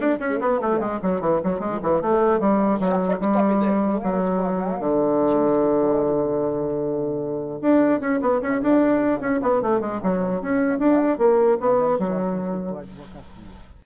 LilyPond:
\new Staff \with { instrumentName = "bassoon" } { \time 4/4 \tempo 4 = 150 d'8 cis'8 b8 a8 gis8 fis8 e8 fis8 | gis8 e8 a4 g4 fis4 | g2 fis2 | d1~ |
d2. d'4 | cis'8 b8 cis'8 d'4. cis'8 b8 | a8 gis8 fis4 cis'4 d'4 | ais4 b4 fis2 | }